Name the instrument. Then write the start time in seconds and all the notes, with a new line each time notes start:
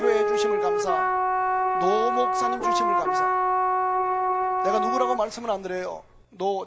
trombone
0.00 G#4
0.87 F#4
2.62 F4
3.04 F#4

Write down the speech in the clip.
교회 주심을 감사, 노 목사님 주심을 감사. 내가 누구라고 말씀을 안 드려요. 노